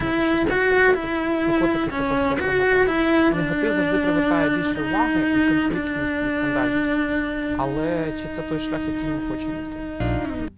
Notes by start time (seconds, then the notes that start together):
0.00 E4
0.50 F#4
0.94 E4
1.90 C#4
2.39 F#4
2.87 E4
3.32 D4
4.75 D#4
5.73 D4
7.62 D#4